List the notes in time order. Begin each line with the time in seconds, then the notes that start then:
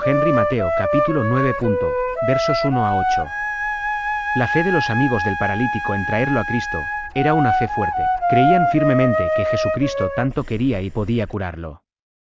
0.00 D5
0.56 E5
0.82 D5
1.07 C#5
1.62 B4
2.16 E5
2.69 F#5
3.23 G#5
7.12 F#5
7.67 G#5
7.92 F#5
8.19 F5
8.73 D#5
9.78 C#5